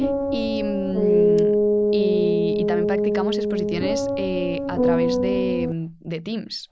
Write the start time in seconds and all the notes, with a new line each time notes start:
0.00 C#4
0.94 G#3
3.80 C#4
4.76 B3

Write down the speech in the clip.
Y, mm, y, y también practicamos exposiciones eh, a través de, de Teams.